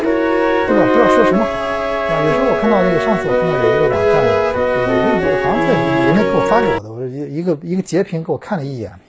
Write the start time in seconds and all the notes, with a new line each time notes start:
0.00 E4 F#4 A#4 C#5
0.67 D#4 C5 D#5
1.31 C#4 G#4 C#5 E5
2.28 B3
2.61 A#3 F#4
3.26 B3 B4 D#5
3.59 A3
3.88 G#3 G#4 E5
4.22 A#3
4.54 B3 F#4 D#5
4.85 C4 A4
5.19 C#4 G#4 C#5
5.51 E3 E4
5.83 C#3
6.16 F#3 C#4 A#4
6.48 F#4
6.66 E4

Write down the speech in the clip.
对吧？不知道说什么好，对吧？有时候我看到那个，上次我看到有一个网站，呃，微博好像在人家给我发给我的，我一一个一个截屏给我看了一眼，